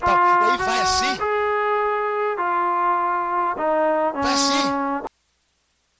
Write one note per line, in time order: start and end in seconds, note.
0.01 0.59 F4
0.59 1.18 F#4
1.19 2.37 G#4
2.37 3.56 F4
3.57 4.14 D#4
4.14 5.03 C#4